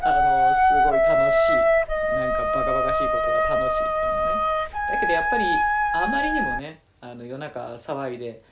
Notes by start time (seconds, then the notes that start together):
0.00 F#5
0.90 E5
1.87 D#5
4.72 G#5